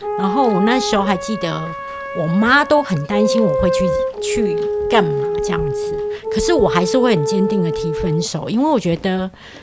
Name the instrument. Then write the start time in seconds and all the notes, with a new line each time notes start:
horn
0.00 G#4
1.02 C#5
3.10 C5
4.14 G#4
6.23 A4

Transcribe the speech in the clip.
然后我那时候还记得，我妈都很担心我会去去干嘛这样子。可是我还是会很坚定的提分手，因为我觉得